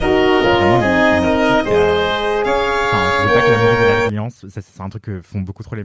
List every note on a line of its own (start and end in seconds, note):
0.00 0.42 D#4
0.00 0.42 F#4
0.00 0.80 A#4
0.00 2.44 D#5
0.42 0.81 C#4
0.42 0.83 F4
0.80 1.63 C4
0.80 1.65 D#4
0.80 1.21 G#4
1.22 1.63 A#4
1.65 2.45 G#3
1.65 3.29 G#4
1.65 2.45 C5
2.44 3.26 C#4
2.44 4.09 C#5
2.44 3.26 F5
3.26 4.09 A#3
3.26 4.09 A#4
3.26 4.09 G5